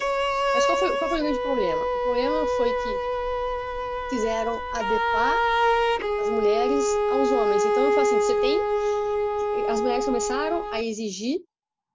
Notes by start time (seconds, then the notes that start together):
0.00 C#5
1.19 B4
4.80 A#4
6.01 G#4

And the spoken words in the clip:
Mas qual foi, qual foi o grande problema? O problema foi que quiseram adequar as mulheres aos homens. Então, eu falo assim, você tem... As mulheres começaram a exigir